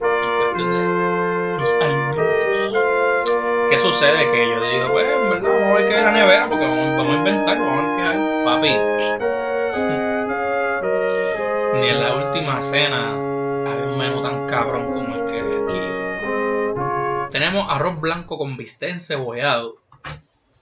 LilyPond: <<
  \new Staff \with { instrumentName = "trumpet" } { \time 4/4 \tempo 4 = 111 d''4 c''2 d''4 | dis''4 f''4 d''2~ | d''8 dis''8 f''4 dis''4 f''4 | g''4 gis''2 g''4 |
gis''4 fis''2 f''4 | dis''2 f''2~ | f''1~ | f''4 dis''2 cis''4 | }
  \new Staff \with { instrumentName = "horn" } { \time 4/4 ais'4 a'2 ais'4~ | ais'4 c''4 ais'2~ | ais'4 c''4 ais'2~ | ais'1 |
c''4 cis''4 dis''4 cis''4~ | cis''4 c''4 cis''4 gis'4~ | gis'1 | ais'2 gis'2 | }
  \new Staff \with { instrumentName = "trombone" } { \time 4/4 f'1 | g'4 f'2.~ | f'2 ais4 d'4 | dis'4 f'8 dis'8 f'4 dis'4~ |
dis'4 ais'4 gis'2 | ais'4 gis'2 cis'4~ | cis'1~ | cis'2 c'4 f'4 | }
  \new Staff \with { instrumentName = "tuba" } { \time 4/4 ais4 f2 ais4 | a8 g8 a4 ais2~ | ais4 a4 g4 ais4 | dis'4 d'2 dis'4 |
gis4 ais4 c'4 cis'4 | fis4 gis4 cis2~ | cis2. cis'8 c'8 | ais8 gis8 fis4 gis4 cis4 | }
>>